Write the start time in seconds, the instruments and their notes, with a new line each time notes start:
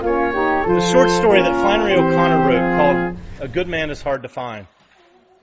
0.00 tuba A#3, saxophone C#4, flute F4, oboe C#5
0.33 saxophone D#4, flute G4
0.63 tuba F3, saxophone F4, flute A4, oboe C5
1.28 tuba A#3, saxophone C#4, flute F4, oboe A#4
1.89 tuba E3, saxophone C4, flute G4, oboe C5
2.49 tuba F3, flute F4, oboe G#4